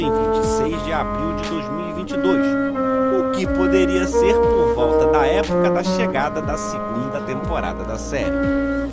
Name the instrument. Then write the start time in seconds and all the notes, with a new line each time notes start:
bassoon
0.00 A3
0.70 G#3
2.08 C#4
2.73 C4
3.42 C#4
4.11 A#3
4.76 D#3
5.47 F3
5.84 F#3
6.13 G#3
8.20 C#4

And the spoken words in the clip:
em 26 de abril de 2022, o que poderia ser por volta da época da chegada da segunda temporada da série.